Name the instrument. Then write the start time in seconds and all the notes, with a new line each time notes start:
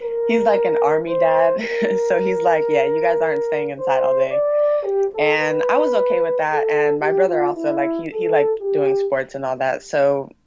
horn
0.00 A#4
1.06 C5
1.60 A#4
3.77 C5
4.30 D5
4.83 G4
5.14 A4
5.38 B4
6.50 A4
7.00 G4
7.27 F4
7.54 E4
8.11 A4
8.60 G4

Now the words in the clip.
he's like an army dad, so he's like, yeah, you guys aren't staying inside all day, and I was okay with that. And my brother also like he he liked doing sports and all that, so